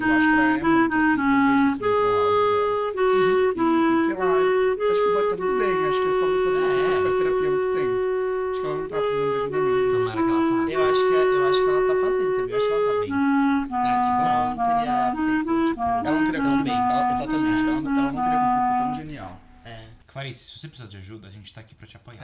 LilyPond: \new Staff \with { instrumentName = "clarinet" } { \time 4/4 \tempo 4 = 101 dis'4 e'8 dis'8 cis'4 gis'4~ | gis'4 fis'4 e'4 fis'4 | gis'4 fis'2.~ | fis'2. gis'4 |
fis'4 e'4 fis'2~ | fis'4 gis'4 cis'4 b4~ | b8 ais8 b8 dis'8 e'8 ais8 dis'8 cis'8 | b4 dis'4 cis'8 b4. | }